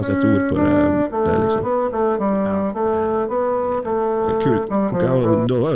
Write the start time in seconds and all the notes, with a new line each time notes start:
0.00 C#4
0.54 D4
1.11 A3
1.62 B3
1.91 A3
2.18 G3
2.73 A3
3.28 B3
3.84 A3
4.69 G3
4.91 F3
5.22 E3